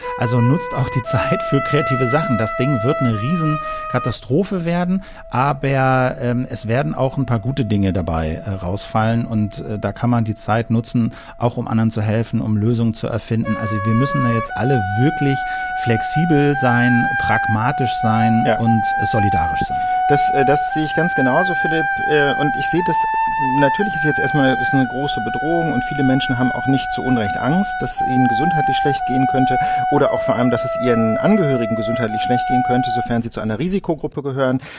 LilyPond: \new Staff \with { instrumentName = "flute" } { \time 4/4 \tempo 4 = 58 b'4 e''2 dis''4 | e''1~ | e''1~ | e''4 cis''4 fis''2 |
g''4 fis''4 g''4 fis''4 | g''2 a''4 g''4 | fis''2. g''4 | fis''4 e''2 fis''4 | }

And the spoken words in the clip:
Also nutzt auch die Zeit für kreative Sachen. Das Ding wird eine Riesenkatastrophe werden, aber ähm, es werden auch ein paar gute Dinge dabei äh, rausfallen und äh, da kann man die Zeit nutzen, auch um anderen zu helfen, um Lösungen zu erfinden. Also wir müssen da jetzt alle wirklich flexibel sein, pragmatisch sein ja. und solidarisch sein. Das, äh, das sehe ich ganz genauso, Philipp. Äh, und ich sehe das, natürlich ist jetzt erstmal ist eine große Bedrohung und viele Menschen haben auch nicht zu Unrecht Angst, dass ihnen gesundheitlich schlecht gehen könnte oder auch vor allem, dass es ihren Angehörigen gesundheitlich schlecht gehen könnte, sofern sie zu einer Risikogruppe gehören.